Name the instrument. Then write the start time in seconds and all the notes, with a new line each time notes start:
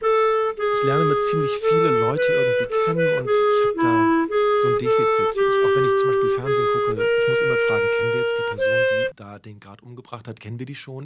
clarinet
0.01 A4
0.57 G#4
1.60 A4
2.15 B4
2.69 A4
2.95 B4
3.24 G#4
3.74 E4
4.28 G#4
4.82 A4
5.34 G4
6.42 G#4
6.96 A#4
8.57 C5